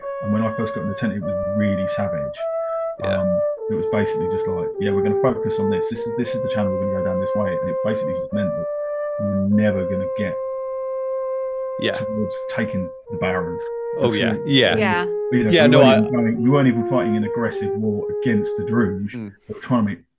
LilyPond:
\new Staff \with { instrumentName = "horn" } { \time 4/4 \tempo 4 = 101 cis''2 d''2 | e''4 d''4 a'2 | g'4 a'4 ais'8 c''4.~ | c''2 d''2 |
c''1~ | c''2 ais'2~ | ais'4 gis'2~ gis'8 fis'8 | f'4 ais'8 g'8 gis'2 | }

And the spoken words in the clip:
and when I first got in the tent, it was really savage. Yeah. Um, it was basically just like, yeah, we're going to focus on this. This is this is the channel we're going to go down this way, and it basically just meant that we were never going to get Yeah. towards taking the Barrens. Oh yeah. Yeah. Yeah. You know, Yeah, we, no, weren't I- even going, we weren't even fighting an aggressive war against the Druj. Mm. We were trying to make